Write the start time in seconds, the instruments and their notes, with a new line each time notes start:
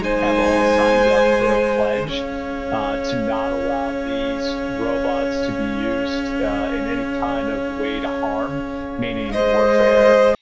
0.00 cello G#3, viola D#4, violin C5 G#5
1.05 viola G#4
2.07 cello C#4, violin C#5 F5
9.31 cello G#3, violin C5 D#5